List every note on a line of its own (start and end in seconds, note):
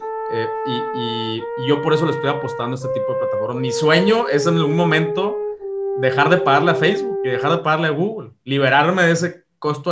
0.00 1.38 A4
1.38 2.77 A#4
2.80 3.50 C5
3.50 4.16 A#4
4.16 5.56 G#4
5.59 7.65 G4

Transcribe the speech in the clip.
Eh, y, yo por eso le estoy apostando a este tipo de plataformas. Mi sueño es en algún momento dejar de pagarle a Facebook y dejar de pagarle a Google, liberarme de ese costo